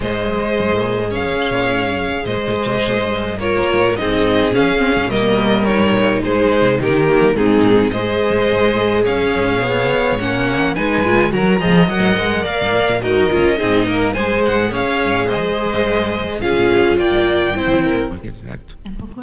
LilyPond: <<
  \new Staff \with { instrumentName = "violin" } { \time 4/4 \tempo 4 = 106 dis''2 f''2 | dis''2 cis''4 dis''4 | f''4 dis''4 cis''4 c''4 | ais'4 gis'4 dis''2 |
f''2 fis''4 gis''4 | ais''4 fis''4 f''4 dis''4~ | dis''4 gis''8 fis''8 f''4 dis''4~ | dis''4 f''4 g''2 | }
  \new Staff \with { instrumentName = "violin" } { \time 4/4 c''2 cis''2 | c''2 ais'4 gis'4~ | gis'4 ais'2 gis'4 | g'4 dis'4 c''2 |
cis''2. b'4 | ais'8 dis''4. d''4 ais'4 | gis'8 ais'8 c''4 cis''4 c''4~ | c''4 gis'4 d''4 c''8 ais'8 | }
  \new Staff \with { instrumentName = "viola" } { \time 4/4 gis'1~ | gis'2 f'4 dis'4 | cis'8 c'16 cis'16 ais4 dis'2~ | dis'8 ais8 c'4 gis'2~ |
gis'2 cis'4 dis'8 f'8 | fis'8 gis'8 ais'2 fis'8 f'8 | dis'4 gis'2.~ | gis'4 f'2 e'4 | }
  \new Staff \with { instrumentName = "cello" } { \time 4/4 gis2 cis'2 | gis2 ais4 c'4 | cis'4 g2 gis4 | dis4 gis,4 gis2 |
cis'4 b4 ais4 gis4 | fis8 f8 fis8 gis8 ais4 dis'8 cis'8 | c'8 ais8 gis4 cis'4 gis4~ | gis4 cis'4 ais4 c'4 | }
>>